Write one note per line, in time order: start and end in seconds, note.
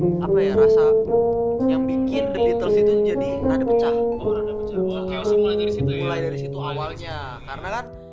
0.00 0.26 F3
0.27 0.53 G3
0.53 1.06 A3
1.08 1.59 A#3
1.59 2.11 C4
2.12 2.37 C#4
2.37 2.63 A#3
2.64 3.14 G#3
3.14 3.40 C#4
3.42 3.66 C4
3.66 4.18 A#3
4.23 4.74 G#3
4.74 5.23 F#3
5.23 5.76 G#3
5.79 6.84 C#3